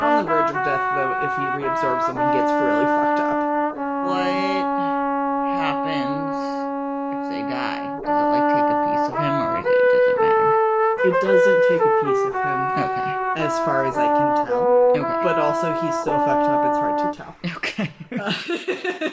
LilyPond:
\new Staff \with { instrumentName = "trombone" } { \time 4/4 \tempo 4 = 112 d'8 e'8 fis'2 e'4 | d'2. cis'4~ | cis'1~ | cis'2. d'4~ |
d'4 e'4 b'4 a'4~ | a'8 b'16 c''16 b'4 a'8 g'8 fis'4~ | fis'4 e'4 d'4 b4 | e'2 d'2 | }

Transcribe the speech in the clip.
on the verge of death, though, if he reabsorbs them, he gets really fucked up. What happens if they die? Does it like take a piece of him or is it does it matter? It doesn't take a piece of him, Okay. as far as I can tell. Okay. But also, he's so fucked up, it's hard to tell. okay.